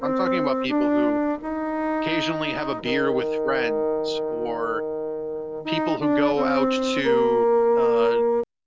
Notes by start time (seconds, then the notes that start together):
0.00 C4
0.68 D4
1.42 D#4
2.82 D#3
5.64 D#4
5.99 D4
6.35 C4
7.03 A#3